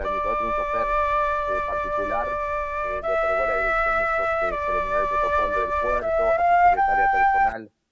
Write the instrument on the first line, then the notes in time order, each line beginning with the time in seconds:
flute
0.03 D5
3.02 E5
4.51 D5
6.01 E5
6.38 F5
6.75 G5